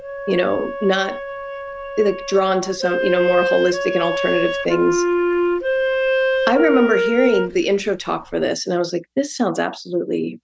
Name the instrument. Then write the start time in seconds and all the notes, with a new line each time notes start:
clarinet
0.00 C#5
2.80 C5
3.72 C#5
4.68 F4
5.60 C5
6.55 A#4